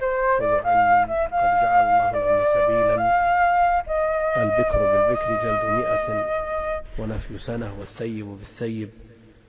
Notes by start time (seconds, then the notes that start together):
0.00 C5
0.40 D5
0.63 F5
1.07 E5
1.31 F5
2.13 D5
2.97 F5
3.86 D#5
4.70 D5
5.13 D#5